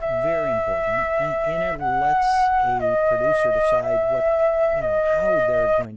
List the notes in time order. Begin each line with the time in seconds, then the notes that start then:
0.00 E5
1.78 F#5
2.80 D#5
3.82 E5
4.81 D#5